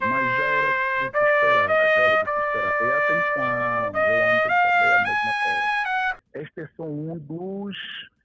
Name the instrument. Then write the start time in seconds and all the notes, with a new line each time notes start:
trumpet
0.01 C5
1.13 D5
1.68 D#5
2.26 D5
3.93 D#5
4.48 F5
5.04 G#5
5.85 F#5